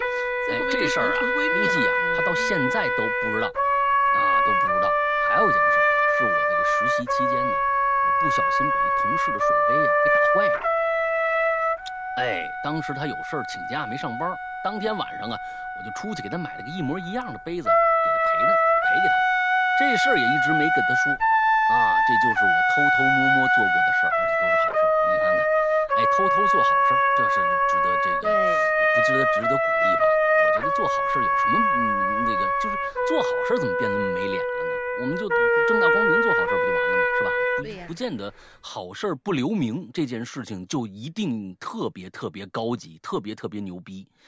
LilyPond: \new Staff \with { instrumentName = "trumpet" } { \time 4/4 \tempo 4 = 51 b'2. cis''4 | d''2 cis''2 | d''4 e''4 fis''2~ | fis''2. e''4 |
fis''2 a''4 fis''4~ | fis''8 e''8 dis''4 cis''2 | dis''4 e''8 dis''8 cis''2 | b'2 ais'4 b'4 | }